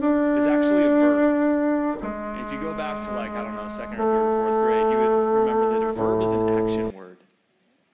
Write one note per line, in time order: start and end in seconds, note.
0.00 1.97 D4
2.02 3.97 G#3
3.97 5.93 A3
5.95 6.90 A2